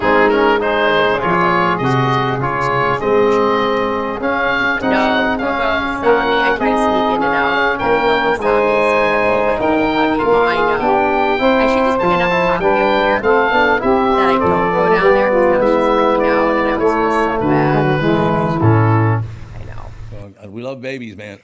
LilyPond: <<
  \new Staff \with { instrumentName = "oboe" } { \time 4/4 \tempo 4 = 100 gis'8 ais'8 c''4 cis''4 dis''4 | cis''4 dis''2 f''4 | fis''4 f''4 fis''4 dis''4 | f''4 g''4 gis''2 |
g''4 f''4 g''2 | a''4 g''4 f''4 e''4 | d''2 e''4 d''4 | cis''4 b'2 a'4 | }
  \new Staff \with { instrumentName = "saxophone" } { \time 4/4 dis'4 gis'2.~ | gis'1~ | gis'2 ais'4 gis'4~ | gis'4 ais'4 c''2 |
ais'4. gis'8 g'4 c''4~ | c''4 b'4 a'4 g'4 | a'4 g'8 f'8 e'2~ | e'4 fis'4 e'2 | }
  \new Staff \with { instrumentName = "trombone" } { \time 4/4 c'8 cis'8 dis'4 f'4 fis'4 | f'4 c'2 cis'4 | dis'4 cis'2 dis'4 | cis'2 dis'2~ |
dis'4 f'4 d'4 e'4 | f'8 e'8 d'4 c'8 d'8 e'8 c'8~ | c'8 b16 a16 b2. | a4. gis16 fis16 gis4 cis'4 | }
  \new Staff \with { instrumentName = "tuba" } { \time 4/4 gis2 f4 c4 | cis4 gis2 cis'4 | c'4 cis'4 ais4 c'4 | cis'4 ais4 gis2 |
dis'4 ais4 b4 c'4 | f4 g4 a8 b8 c'4 | f4 g4 gis2 | a4 d4 e4 a,4 | }
>>